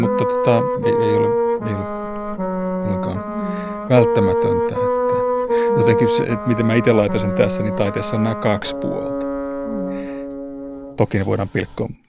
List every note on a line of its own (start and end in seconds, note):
0.00 0.78 B3
0.81 1.59 A#3
1.59 2.37 G#3
2.37 3.12 F#3
3.12 3.90 G#3
3.94 4.71 A#3
4.72 5.47 B3
5.47 6.25 A#3
6.27 7.05 G#3
7.06 7.82 F#3
7.82 8.60 G#3
8.62 10.96 C#3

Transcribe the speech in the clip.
mutta tota, ei, ei, ole, ei ole ollenkaan mm. välttämätöntä. Että mm. Jotenkin se, että miten mä itse laitan sen tässä, niin taiteessa on nämä kaksi puolta. Mm. Toki ne voidaan pilkkoa